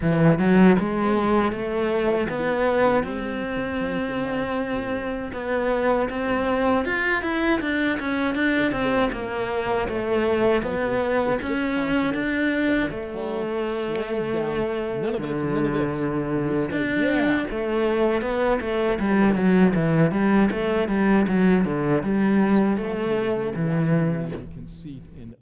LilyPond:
\new Staff \with { instrumentName = "cello" } { \time 4/4 \tempo 4 = 79 e8 fis8 gis4 a4 b4 | c'2. b4 | c'4 f'8 e'8 d'8 cis'8 d'8 c'8 | ais4 a4 b4 cis'4 |
d'4 a2. | d2 d'4 a4 | b8 a8 g8 fis8 e8 g8 a8 g8 | fis8 d8 g4 a4 e4 | }